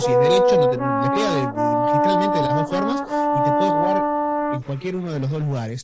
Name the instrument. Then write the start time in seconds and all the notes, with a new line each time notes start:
trombone
0.00 B3
0.77 C#4
1.53 D4
2.69 C#4
3.07 D4